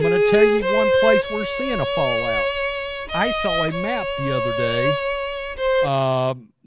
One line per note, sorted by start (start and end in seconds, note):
0.00 0.61 G#4
0.61 1.22 C5
1.22 3.08 C#5
3.08 3.70 D#5
3.71 5.56 C#5
5.56 5.87 C5